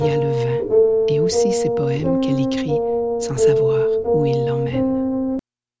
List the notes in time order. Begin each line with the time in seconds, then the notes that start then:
0.00 A#3
0.69 A3
1.31 A#3
2.03 C4
2.68 A#3
3.36 A3
4.04 A#3
4.72 C4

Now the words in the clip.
y a le vin et aussi ses poèmes qu'elle écrit sans savoir où il l'emmène.